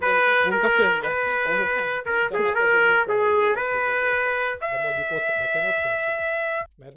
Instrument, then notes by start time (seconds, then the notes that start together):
trumpet
0.01 B4
0.51 A#4
1.02 B4
2.05 A#4
2.33 G#4
2.54 A#4
3.08 G#4
3.55 B4
4.61 E5